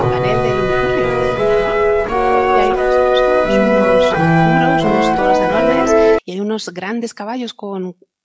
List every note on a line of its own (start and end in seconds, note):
0.00 0.69 B2
0.00 1.36 F#4
0.00 2.07 B4
0.00 1.38 D#5
0.69 1.01 B3
1.01 1.36 A#3
1.36 2.06 G#3
1.36 2.05 G#4
1.36 2.07 E5
2.07 2.75 A#3
2.07 3.47 F#4
2.07 2.74 C#5
2.07 2.77 F#5
2.74 3.44 B3
2.74 4.81 B4
2.74 3.44 D#5
3.44 3.78 G3
3.44 4.14 B3
3.44 4.12 E5
3.78 4.12 F#3
4.12 4.85 E3
4.12 5.16 E4
4.12 4.81 G5
4.81 5.15 C5
4.81 5.51 F#5
4.87 5.16 A3
5.16 5.50 B3
5.16 5.50 D#4
5.16 5.86 B4
5.51 6.19 C4
5.51 6.19 E4
5.51 6.19 E5
5.86 6.19 A4